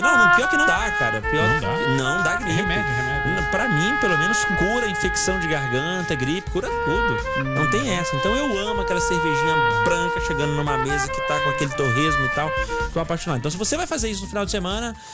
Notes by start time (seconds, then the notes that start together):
0.01 F4
0.40 F#4
0.79 G#4
1.22 A4
1.61 A#4
2.03 F4
2.40 G#4
6.65 A#4
7.24 C5
7.44 D5
7.86 C5
8.65 A#4
10.66 A4
10.87 G4
11.07 C5
11.69 D5
12.45 C5
12.68 A#4